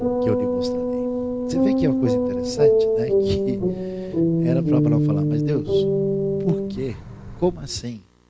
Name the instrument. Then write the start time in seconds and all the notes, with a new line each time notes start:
tuba
0.00 B3
1.54 C4
2.04 B3
2.57 A3
3.08 G3
3.61 F#3
4.13 E3
4.63 D3
5.67 G3